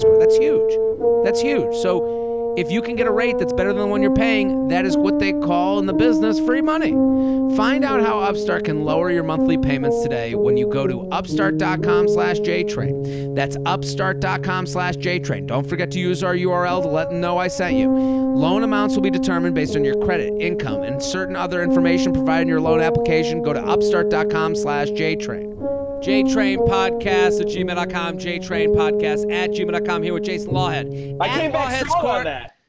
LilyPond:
\new Staff \with { instrumentName = "tuba" } { \time 4/4 \tempo 4 = 61 a4 ais2 b4 | c'4 d'4 dis'4 c'4 | gis4 cis'8 c'8 ais8 gis8 fis8 dis8 | gis4 cis2.~ |
cis4 cis'4 c'2 | gis4 cis'4 c'4 ais4 | gis2 cis'8 c'8 ais8 gis8 | fis4 gis2 cis4 | }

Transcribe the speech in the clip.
score. That's huge. That's huge. So if you can get a rate that's better than the one you're paying, that is what they call in the business free money. Find out how Upstart can lower your monthly payments today when you go to upstart.com slash JTrain. That's upstart.com slash JTrain. Don't forget to use our URL to let them know I sent you. Loan amounts will be determined based on your credit, income, and certain other information provided in your loan application. Go to upstart.com slash JTrain. JTrain Podcast at gmail.com, JTrain Podcast at gmail.com. Here with Jason Lawhead. I At came back Lawhead's strong on that.